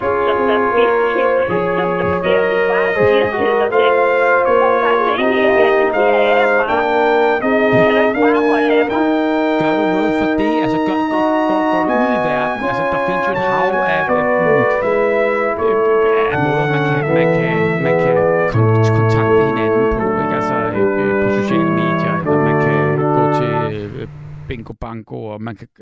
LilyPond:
<<
  \new Staff \with { instrumentName = "trumpet" } { \time 4/4 \tempo 4 = 81 cis''2. dis''4~ | dis''4 f''4 cis''4 dis''4 | f''4 g''4 dis''4 f''16 gis''8 f''16 | g''2 ais''2 |
gis''2 a''8 gis''8 d''4 | e''4 cis''4 fis''4 e''4~ | e''8 d''8 cis''2 a'4 | b'4 cis''4 d''4 a'4 | }
  \new Staff \with { instrumentName = "horn" } { \time 4/4 gis'4 ais'8 c''8 cis''2 | c''8 ais'8 c''4. ais'16 gis'16 g'4 | c''4 ais'4 gis'4 ais'4~ | ais'2. dis''4~ |
dis''4 cis''2 b'4~ | b'4 a'2. | gis'4 e'2 d'4~ | d'4 e'4 fis'2 | }
  \new Staff \with { instrumentName = "trombone" } { \time 4/4 f'2 gis'4 ais'4 | gis'8 fis'8 f'2 dis'4~ | dis'4 d'4 dis'4 ais4 | dis'2. fis'4~ |
fis'4 f'4 fis'2 | e'2 d'8 cis'8 b8 a8 | b4 a2. | g2 a4 d'4 | }
  \new Staff \with { instrumentName = "tuba" } { \time 4/4 cis'8 c'8 ais4 f4 fis4 | gis4 a4 ais4 c'8 ais8 | gis4 ais4 c'4 d'4 | dis'1 |
b4 cis'4 fis4 b8 a8 | gis4 a4 d4 e4~ | e4 a,4 a4 fis4 | g4 e4 d2 | }
>>